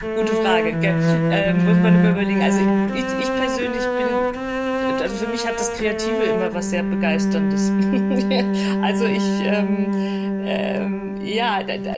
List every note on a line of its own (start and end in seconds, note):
0.01 0.71 A3
0.71 1.44 E3
1.44 2.16 F3
2.16 2.88 G3
2.88 3.61 C4
3.62 4.34 B3
4.34 5.06 C4
5.06 5.78 A#3
5.80 6.51 A3
6.51 11.93 G3